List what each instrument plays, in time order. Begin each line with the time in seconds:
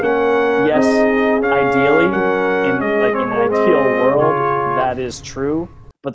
0.00 tuba A#3, trombone C#4, trumpet F#5
0.06 horn A#4
0.71 tuba C4, trombone D#4, horn G#4, trumpet D#5
1.40 tuba C#4, trombone C#4, trumpet F5
2.10 tuba F#3, horn A#4, trumpet F#5
2.79 tuba G#3, horn G#4, trumpet D#5
3.11 trombone C4, trumpet C#5
3.33 trombone A#3
3.48 trombone C4, trumpet D#5
4.17 tuba C#3, trombone F4, trumpet C#5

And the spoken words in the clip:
the, yes, ideally in like in an ideal world that is true, but